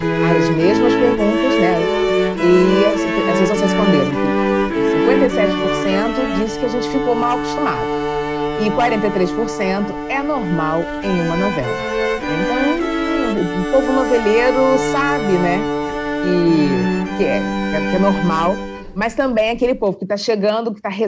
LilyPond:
<<
  \new Staff \with { instrumentName = "violin" } { \time 4/4 \tempo 4 = 102 b'4 a'4 cis''4 d''4 | e''8 d''8 cis''4 d''4 b'4 | a'4 d''4 e''4 fis''4~ | fis''1~ |
fis''2~ fis''8. g''4 fis''16~ | fis''8. g''4 e''4 fis''4~ fis''16~ | fis''1 | a''4 g''2. | }
  \new Staff \with { instrumentName = "violin" } { \time 4/4 gis'4 e'4 a'2 | b'4 a'2 g'4 | e'4 fis'4 a'2~ | a'1~ |
a'2~ a'8. b'4 c''16~ | c''8. b'4 a'2~ a'16~ | a'1~ | a'4 b'2. | }
  \new Staff \with { instrumentName = "viola" } { \time 4/4 e'4 cis'4 e'4 fis'4 | e'2 d'2 | cis'4 d'4. cis'8 d'4~ | d'1~ |
d'2.~ d'8. a'16~ | a'8. d'4 e'4 d'4~ d'16~ | d'1~ | d'1 | }
  \new Staff \with { instrumentName = "cello" } { \time 4/4 e4 a,4 a4 gis8 fis8 | gis4 a8 g8 fis4 g4 | a8 g8 fis8 d8 a4 d4~ | d1~ |
d4.~ d16 d'4 b4 a16~ | a8. b4 cis'4 d'4~ d'16~ | d'8. d2~ d16 d'4 | fis4 g2. | }
>>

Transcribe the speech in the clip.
as mesmas perguntas, né? E as, as pessoas responderam que 57% disse que a gente ficou mal acostumado. E 43% é normal em uma novela. Então, né, o povo noveleiro sabe, né, que, que, é, que é normal, mas também aquele povo que está chegando, que está